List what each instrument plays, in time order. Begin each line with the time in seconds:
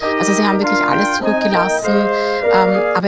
0.00 tuba D#4, trombone G4, horn A#4, trumpet D#5
0.58 tuba D4, trombone F4
0.64 trumpet F5
0.91 trumpet G5
1.20 tuba C4, trombone D#4, horn D#5, trumpet G#5
1.50 tuba A#3, trumpet G5
1.82 tuba G#3, trombone C5, trumpet F5
2.41 tuba A#3, trombone A#4, horn D5
2.73 trombone G#4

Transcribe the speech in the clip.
Also sie haben wirklich alles zurückgelassen. Ähm, aber